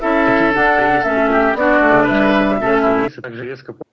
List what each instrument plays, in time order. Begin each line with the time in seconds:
0.00 bassoon C#4, clarinet E4, oboe A4, flute E5
0.54 clarinet D4, bassoon D4, flute F#5
1.03 bassoon A3, clarinet C#4, flute E5
1.31 oboe G4
1.54 bassoon B3, clarinet D4, oboe F#4, flute D5
1.80 bassoon A3
2.03 oboe B4, flute E5
2.10 bassoon G3
2.60 bassoon A3, clarinet C#4, oboe A4
2.81 oboe E4